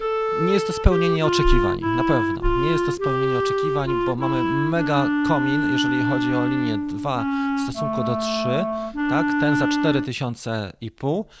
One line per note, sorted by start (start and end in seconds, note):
0.00 0.88 A4
0.88 1.18 G4
1.20 1.78 F4
1.78 2.38 E4
2.39 2.98 F4
2.98 3.84 G4
3.84 4.13 F4
4.17 4.74 E4
4.74 7.12 D4
7.12 7.72 C#4
7.73 8.92 A3
8.93 10.07 D4